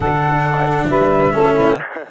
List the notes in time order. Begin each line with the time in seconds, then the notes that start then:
0.00 D3 D4 A4 F#5
0.87 G3 B4 E5
1.32 A3 C#4 A4
1.53 E4